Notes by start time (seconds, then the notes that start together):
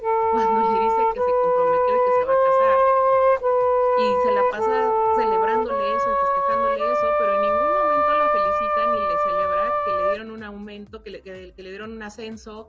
0.00 A4
1.15 B4
2.25 C5
3.40 B4
4.55 A4
5.66 C#5
6.77 D5